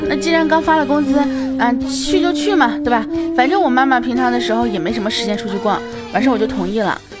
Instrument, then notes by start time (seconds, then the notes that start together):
tuba
0.00 G3
1.03 C4
2.04 D4
3.08 E4
4.13 F4
5.16 A#3
6.17 C4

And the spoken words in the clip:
那既然刚发了工资，嗯，去就去嘛，对吧？反正我妈妈平常的时候也没什么时间出去逛，完事我就同意了。